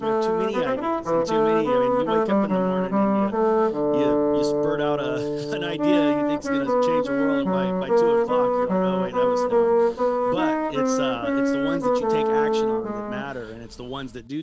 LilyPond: \new Staff \with { instrumentName = "bassoon" } { \time 4/4 \tempo 4 = 145 a4~ a16 b16 c'16 d'16 e'8 e8 a4 | b4 a8 g8 fis4 g4 | a4 d2.~ | d2 d'4. cis'8 |
b4 cis'4 fis4 ais4 | b4 fis4 b4 ais4 | b4 dis'4 c'4 cis'4~ | cis'8 b8 a2 gis4 | }